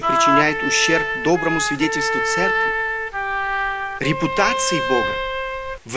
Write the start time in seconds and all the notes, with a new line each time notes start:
0.01 E4
0.43 A4
1.33 G#4
1.79 A4
3.12 G4
4.01 C5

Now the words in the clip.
причиняет ущерб доброму свидетельству церкви, репутации Бога. В